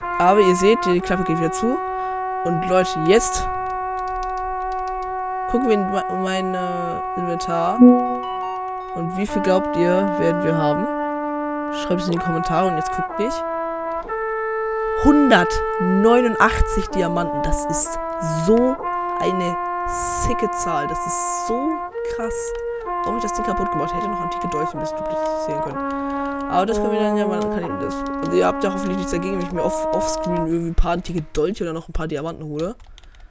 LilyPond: \new Staff \with { instrumentName = "trombone" } { \time 4/4 \tempo 4 = 63 f'4 fis'2.~ | fis'1~ | fis'4.~ fis'16 d'2~ d'16~ | d'8. fis'4 e'4 a'4~ a'16~ |
a'4.~ a'16 d'4 e'4 f'16~ | f'2. ais'4 | f'2 dis'4 cis'4 | gis4 cis'2 dis'4 | }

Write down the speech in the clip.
Aber ihr seht, die Klappe geht wieder zu. Und Leute, jetzt gucken wir in mein äh, Inventar. Und wie viel glaubt ihr, werden wir haben? Schreibt es in die Kommentare und jetzt guckt nicht. 189 Diamanten. Das ist so eine sicke Zahl. Das ist so krass. Warum ich das Ding kaputt gemacht? Ich hätte noch antike Dolche ein bisschen duplizieren können. Aber das können wir dann ja mal. Kann ich das, also ihr habt ja hoffentlich nichts dagegen, wenn ich mir off, offscreen irgendwie ein paar antike Dolche oder noch ein paar Diamanten hole.